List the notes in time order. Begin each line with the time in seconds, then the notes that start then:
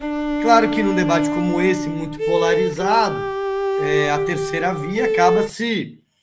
0.00 D4
2.17 A4
2.77 G4
4.94 A4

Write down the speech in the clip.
Claro que num debate como esse, muito polarizado, é, a terceira via acaba se